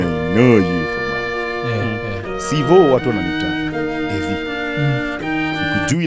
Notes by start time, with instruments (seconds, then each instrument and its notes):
0.00 tuba A#3, cello F4, saxophone A#4, oboe D5
2.23 tuba F#3, cello A#3, oboe D#5
2.60 tuba F3
2.96 tuba D#3, cello D#4, oboe F#5
3.72 tuba A#3, oboe F5
4.46 cello D4
5.18 tuba D#3, cello D#4, oboe G5
5.54 cello D4